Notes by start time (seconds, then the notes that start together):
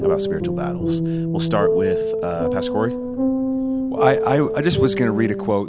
0.00 G3
0.39 F3
0.80 E3
1.58 A3
2.39 B3
3.16 C4
3.95 A3
4.74 G3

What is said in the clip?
about spiritual battles? We'll start with uh, Pastor Corey. Well, I, I, I, just was going to read a quote.